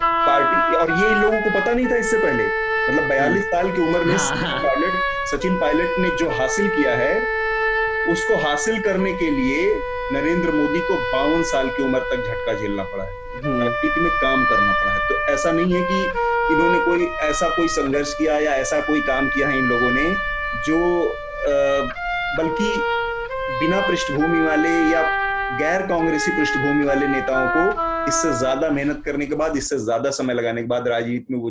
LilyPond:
\new Staff \with { instrumentName = "oboe" } { \time 4/4 \tempo 4 = 67 e'4 fis'8 gis'8 a'2 | b'4 cis''4 b'4 a'4~ | a'2 b'2~ | b'2. d''4~ |
d''4. c''8 ais'4 dis''4 | d''1 | dis''8 f''8 ais'4 c''4 g'4~ | g'4 gis'4 g'8 f'8 e'4 | }